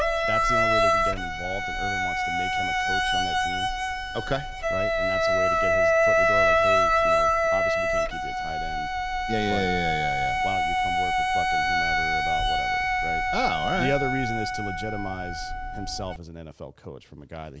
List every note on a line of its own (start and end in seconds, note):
0.00 1.15 E5
1.16 4.62 F#5
4.62 8.08 E5
8.10 16.16 F#5